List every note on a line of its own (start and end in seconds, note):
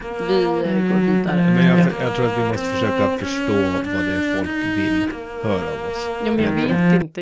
0.00 0.64 A#3
0.64 1.27 F#3
1.27 1.90 F3
1.90 2.54 A#3
2.54 3.18 C4
3.21 3.84 C#4
3.84 4.44 D4
4.44 5.08 D#4
5.10 6.38 A#3
6.39 6.68 D#3
6.68 7.00 F3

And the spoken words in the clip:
Vi eh, går vidare. Men jag, tycker jag. tror att vi måste försöka förstå vad det är folk vill höra av oss. Ja, men jag egentligen. vet inte.